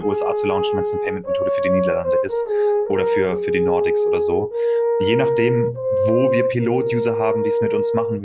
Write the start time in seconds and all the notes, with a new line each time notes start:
0.00 G#4
1.24 C#5
2.04 C5
2.29 A#4
2.46 G#4
2.86 A#4
3.28 G#4
4.51 A#4
5.74 C5
6.58 A#4